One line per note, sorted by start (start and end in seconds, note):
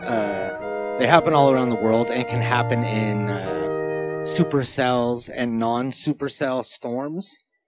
0.00 0.58 F#3
0.00 2.26 D#4
0.00 0.57 A#4
0.00 0.57 F#5
0.59 1.16 G#3
0.59 1.16 B4
0.59 3.44 F5
1.16 2.29 A#3
1.16 2.86 A#4
2.26 3.42 A#2
2.26 3.39 D4
2.87 3.42 G#4
3.42 4.55 D#3
3.42 4.58 A#3
3.42 4.56 G4
3.42 4.58 D#5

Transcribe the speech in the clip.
Uh, they happen all around the world and can happen in uh, supercells and non-supercell storms,